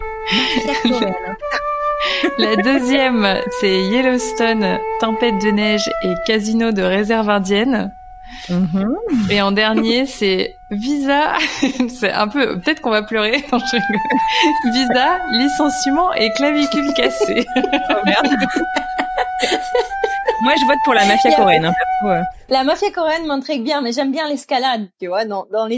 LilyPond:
\new Staff \with { instrumentName = "flute" } { \time 4/4 \tempo 4 = 86 a'2 d''4 cis''4 | b'2 a'2 | e''4 fis''2.~ | fis''1~ |
fis''2.~ fis''8 g''8 | a''4 fis''2 e''4~ | e''4 fis''2.~ | fis''8 g''8 a''4 g''4 fis''4 | }